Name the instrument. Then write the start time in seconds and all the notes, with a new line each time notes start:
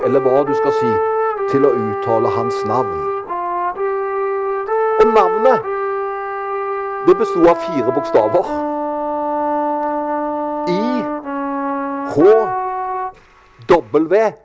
trombone
0.00 G4
0.46 A4
1.37 G4
3.27 F4
3.75 G4
4.67 A4
5.63 G4
7.48 E4
8.45 D4
11.22 C#4
12.20 F#4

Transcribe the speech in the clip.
eller hva du skal si, til å uttale hans navn. Og navnet det besto av fire bokstaver. I, H, W,